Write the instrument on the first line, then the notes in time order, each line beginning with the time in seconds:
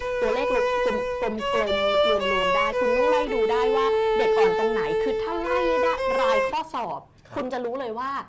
violin
0.00 B4
1.38 C#5
1.66 D5
2.19 C#5
2.72 B4
3.28 A4
5.44 B4
5.97 C5